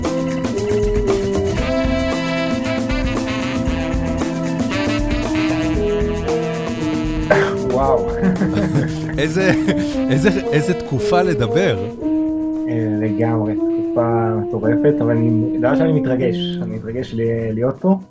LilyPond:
\new Staff \with { instrumentName = "tuba" } { \time 4/4 \tempo 4 = 115 c'4 gis4 g4 c'4~ | c'1~ | c'4 d'4 dis'4 gis4 | ais4 dis4 g4 ais4 |
dis2 dis'8 d'8 c'4 | ais4 gis4 ais4 dis'4~ | dis'2 e'4 f'4 | d'4 dis'4 c'4 f4 | }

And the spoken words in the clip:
וואו. איזה תקופה לדבר. לגמרי, תקופה מטורפת, אבל דבר שאני מתרגש, אני מתרגש להיות פה.